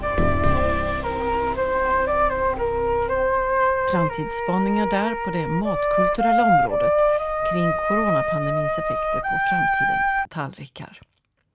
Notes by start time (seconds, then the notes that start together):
0.01 D5
1.03 A#4
1.56 C5
2.06 D5
2.29 C5
2.57 A#4
3.08 C5
4.09 A#4
5.64 D5
6.17 F5
6.69 D5
7.18 D#5
9.22 G5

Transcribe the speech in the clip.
Framtidsspaningar där på det matkulturella området kring coronapandemins effekter på framtidens tallrikar.